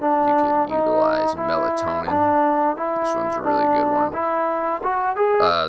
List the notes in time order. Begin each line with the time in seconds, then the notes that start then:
0.00 D4
0.69 D#4
1.36 E4
2.09 D4
2.76 E4
3.42 D4
4.13 E4
4.83 F#4
5.16 G#4